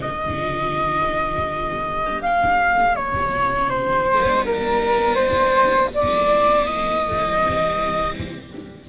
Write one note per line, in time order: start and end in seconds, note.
0.00 2.22 D#5
2.22 2.95 F5
2.95 3.69 C#5
3.69 4.43 C5
4.45 5.14 A#4
5.14 5.89 C5
5.94 6.65 D5
6.65 8.13 D#5